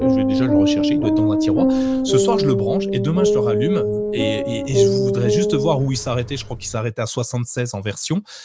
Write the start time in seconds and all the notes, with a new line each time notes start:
0.00 C4
0.47 D4
1.02 D#4
1.56 C4
2.08 G3
3.14 G#3
4.17 C#4
4.73 G3
5.22 G#3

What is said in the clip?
Je vais déjà le rechercher. Il doit être dans un tiroir. Ce soir, je le branche et demain, je le rallume. Et, je voudrais juste voir où il s'arrêtait. Je crois qu'il s'arrêtait à 76 en version.